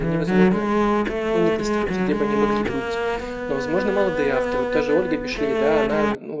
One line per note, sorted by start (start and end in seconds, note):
0.00 0.26 E3
0.26 0.52 F#3
0.52 1.05 G#3
1.08 1.59 A3
1.59 1.86 G#3
1.89 2.11 F#3
2.11 2.65 G#3
2.68 3.19 A#3
3.19 5.34 B3
5.36 5.90 A3
5.90 6.15 G#3